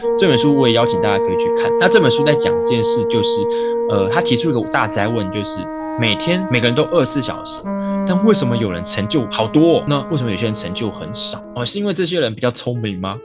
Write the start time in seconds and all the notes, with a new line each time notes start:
0.00 A#3
4.59 D#4
7.63 G3
8.65 G#3